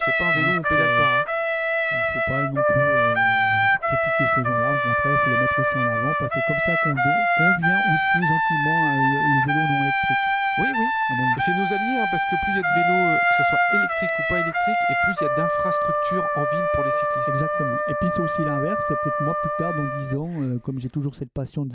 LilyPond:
\new Staff \with { instrumentName = "trumpet" } { \time 4/4 \tempo 4 = 95 e''4 d''4 e''2 | d''4 g''4 e''4 d''4~ | d''2 e''4 f''4 | g''4 a''2 g''4~ |
g''4 a''4 g''2 | f''2 e''4 f''4 | d''1~ | d''1 | }